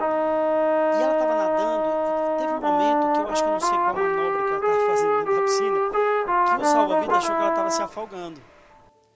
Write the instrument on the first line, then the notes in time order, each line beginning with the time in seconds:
trombone
0.00 D#4
2.61 D4
3.28 D#4
3.61 F4
3.96 G4
4.61 G#4
5.25 G4
5.93 G#4
6.26 F4
6.60 D4
6.89 D#4
7.10 F4
7.23 E4